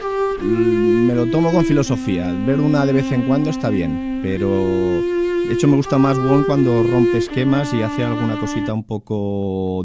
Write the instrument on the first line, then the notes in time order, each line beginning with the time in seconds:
viola
0.00 G4
0.40 F4
1.13 E4
1.84 C4
4.36 F4
5.84 G4
6.54 F4
7.29 D4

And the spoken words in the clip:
me lo tomo con filosofía. Ver una de vez en cuando está bien, pero de hecho me gusta más Won cuando rompe esquemas y hace alguna cosita un poco